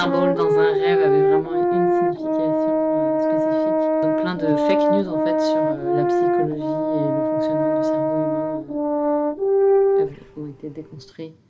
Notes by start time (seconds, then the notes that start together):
0.00 C#4
0.35 G#4
0.71 G4
1.44 F4
2.15 D#4
4.35 D4
5.04 D#4
5.77 F4
6.50 D#4
8.68 D4
9.37 G4